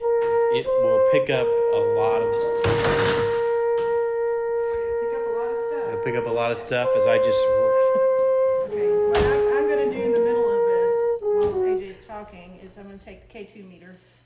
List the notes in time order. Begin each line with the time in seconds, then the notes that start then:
0.00 A#4
0.65 C5
1.29 A#4
6.82 C5
8.68 G#4
9.95 A#4
11.22 G#4
11.51 F#4